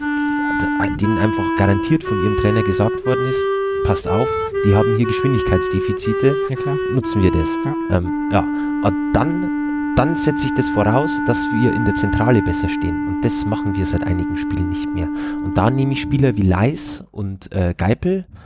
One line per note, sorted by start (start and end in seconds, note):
0.00 0.99 D4
1.00 2.00 E4
2.01 3.01 F#4
3.01 4.01 G4
4.02 4.50 A4
4.50 5.00 G4
5.00 6.00 F#4
6.00 6.50 G4
6.52 6.99 F#4
6.99 7.99 E4
7.99 16.99 D4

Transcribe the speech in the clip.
die, denen einfach garantiert von ihrem Trainer gesagt worden ist, passt auf, die haben hier Geschwindigkeitsdefizite, ja, nutzen wir das. Ja, ähm, ja. dann dann setze ich das voraus, dass wir in der Zentrale besser stehen. Und das machen wir seit einigen Spielen nicht mehr. Und da nehme ich Spieler wie Leis und äh, Geipel